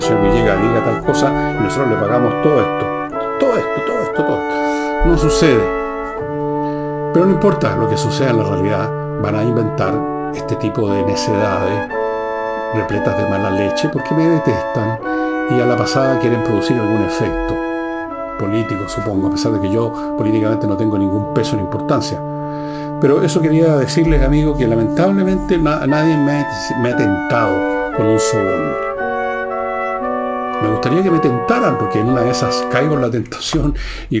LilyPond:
<<
  \new Staff \with { instrumentName = "trumpet" } { \time 4/4 \tempo 4 = 58 e''4 fis''4 d''4 e''4 | fis''4 e''4 fis''2~ | fis''2. gis''8 a''8~ | a''8 gis''4 a''4 fis''4 gis''8~ |
gis''4. e''4 fis''4.~ | fis''1~ | fis''4 a''4 fis''4 e''4 | fis''8 e''8 d''4 cis''4 d''4 | }
  \new Staff \with { instrumentName = "horn" } { \time 4/4 g'4 fis'4 b'4 a'4~ | a'1~ | a'2~ a'8 b'4 cis''8~ | cis''8 d''4 cis''4 b'4.~ |
b'4. a'2~ a'8~ | a'1~ | a'2~ a'8 b'8 cis''4~ | cis''4. b'8 ais'4 b'4 | }
  \new Staff \with { instrumentName = "trombone" } { \time 4/4 b8 cis'8 d'8 e'8 fis'4 e'4 | d'4 cis'4 d'2~ | d'4 e'8 fis'8 e'8 d'4 e'8~ | e'8 d'4 e'4 fis'4 e'8~ |
e'2~ e'8 d'4.~ | d'1~ | d'4 e'4 d'4 a'8 g'8 | fis'1 | }
  \new Staff \with { instrumentName = "tuba" } { \time 4/4 e4 d4 d'4 cis'4 | d'4 a4 d2~ | d4. d'8 cis'8 b4 a8~ | a8 b4 cis'4 dis'4 e'8~ |
e'4. cis'4 d'4.~ | d'8 d2.~ d8 | d'4 cis'4 d'4 a4 | ais4 b4 fis4 b4 | }
>>